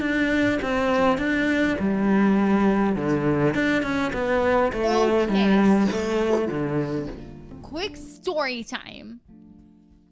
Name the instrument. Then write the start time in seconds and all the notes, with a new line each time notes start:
cello
0.00 D4
0.61 C4
1.18 D4
1.79 G3
2.95 D3
3.54 D4
3.82 C#4
4.13 B3
4.72 A3
5.28 G3
5.91 A3
6.48 D3